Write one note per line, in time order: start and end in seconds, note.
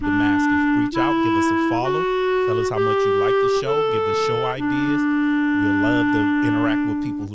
0.01 0.92 D4
0.92 1.81 E4
1.81 2.72 F#4
2.73 3.64 G4
3.64 4.55 A4
4.57 7.28 D4